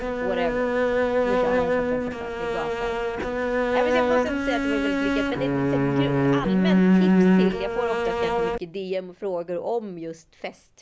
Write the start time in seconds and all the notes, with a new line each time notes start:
0.00 B3
2.11 A#3
3.22 B3
4.27 C#4
5.35 C#3
6.44 F#3
7.50 A#3